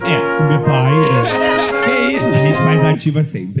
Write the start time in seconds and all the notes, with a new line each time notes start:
0.00 A#3 C#4 F4 A#4
0.62 D#4 C5
0.84 F4 A#4 C#5
1.25 C4 D#4 G#4 D#5
1.70 C#4 F5
2.12 D#4 G4 D#5
2.54 C4 F4 G#4
2.76 D#4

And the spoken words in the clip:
É, comer pai, né? Que isso? A gente faz ativa sempre.